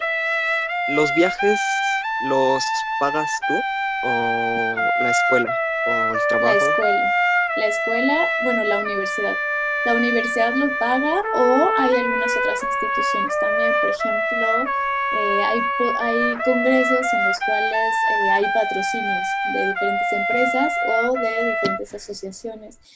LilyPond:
\new Staff \with { instrumentName = "trumpet" } { \time 4/4 \tempo 4 = 88 e''4 f''4 g''4 a''4~ | a''4 g''2 f''4 | e''4 d''4 f''4 e''4~ | e''4 d''2.~ |
d''8 a'4 b'4 cis''4 d''8~ | d''8 e''4 cis''2 d''8 | e''4 f''8 g''8 a''4 g''4~ | g''4 f''2 e''4 | }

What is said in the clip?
¿Los viajes los pagas tú o la escuela o el trabajo? La escuela. La escuela, bueno, la universidad. La universidad lo paga o hay algunas otras instituciones también. Por ejemplo, eh, hay, hay, congresos en los cuales eh, hay patrocinios de diferentes empresas o de diferentes asociaciones.